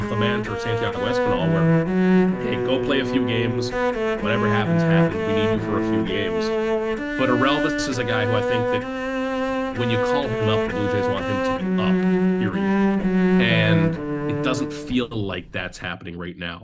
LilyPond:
\new Staff \with { instrumentName = "cello" } { \time 4/4 \tempo 4 = 129 gis4 ais4 b4 e4 | fis4 b,2. | b8 a8 gis4 e4 a4 | a,4 a2 d'4~ |
d'4 b2 c'4~ | c'4 b4 a4 b4 | c'4 fis2 g4 | fis4 e4 d2 | }